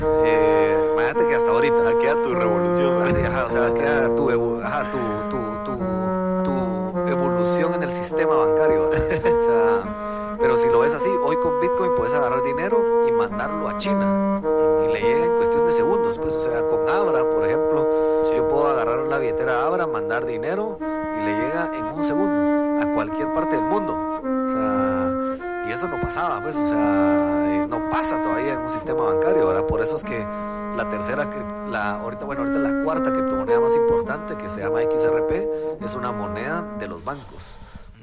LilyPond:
\new Staff \with { instrumentName = "bassoon" } { \time 4/4 \tempo 4 = 52 dis4 ais4 f4 ais,4 | gis4 fis4 f4 dis4 | ais8 gis8 ais8 b4. ais8 gis8 | g8 dis8 ais4 dis2~ |
dis2 dis'4 d'4 | dis'4 c'4 f'4 d'4 | dis'4 dis4 gis2 | cis'8 c'8 ais8 gis8 dis4 gis4 | }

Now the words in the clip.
Eh, imagínate que hasta ahorita. ¿A qué a tu revolución? ¿verdad? Así, ajá, o sea, queda tu, ajá, tu, tu, tu, tu evolución en el sistema bancario, ¿verdad? O sea, pero si lo ves así, hoy con Bitcoin puedes agarrar dinero y mandarlo a China. Y le llega en cuestión de segundos, pues, o sea, con Abra, por ejemplo, Sí. yo puedo agarrar la billetera Abra, mandar dinero y le llega en un segundo a cualquier parte del mundo. O sea, y eso no pasaba, pues, o sea, eh, no pasa todavía en un sistema bancario, ¿verdad? Por eso es que la tercera, la, ahorita, bueno, ahorita la cuarta criptomoneda más importante, que se llama XRP, es una moneda de los bancos.